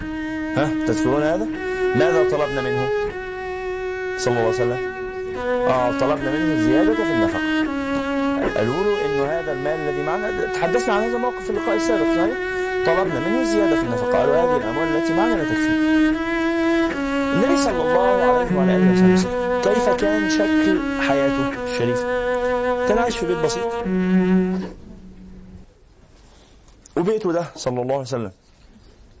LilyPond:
\new Staff \with { instrumentName = "cello" } { \time 4/4 \tempo 4 = 78 dis'2 fis'4 gis'4 | fis'2. b8 cis'8 | dis'4 e'8 dis'8 cis'4 gis'4 | fis'2. e'4 |
fis'4 e'4 b4 e'4 | dis'4 e'4 cis'4 b4 | fis4 b4 dis'4 cis'4 | b2 ais4 fis4 | }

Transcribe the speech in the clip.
ها؟ تذكرون هذا؟ ماذا طلبنا منه؟ صلى الله عليه وسلم. آه طلبنا منه الزيادة في النفقة. قالوا له إنه هذا المال الذي معنا تحدثنا عن هذا الموقف في اللقاء السابق صحيح؟ طلبنا منه الزيادة في النفقة، قالوا هذه الأموال التي معنا لا تكفينا. النبي صلى الله عليه وعلى آله وصحبه وسلم كيف كان شكل حياته الشريفة؟ كان عايش في بيت بسيط. وبيته ده صلى الله عليه وسلم